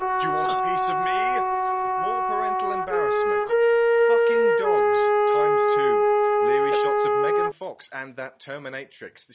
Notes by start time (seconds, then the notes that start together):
0.00 F#4
2.90 G#4
3.49 A#4
4.63 G#4